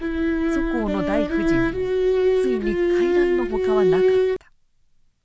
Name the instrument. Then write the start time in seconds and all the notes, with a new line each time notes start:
viola
0.00 E4
0.86 D4
1.29 E4
1.72 F#4
2.61 F4
3.49 F#4